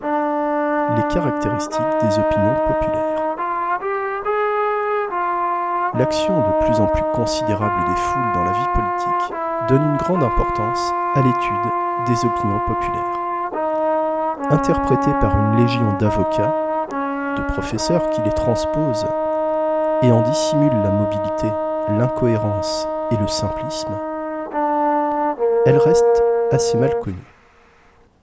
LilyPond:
\new Staff \with { instrumentName = "trombone" } { \time 4/4 \tempo 4 = 71 d'2 dis'2 | f'8 g'8 gis'4 f'4 dis'4~ | dis'4 f'2 e'4 | f'1 |
dis'4 cis'2 dis'4 | cis'4 dis'2.~ | dis'1~ | dis'4 d'4 ais2 | }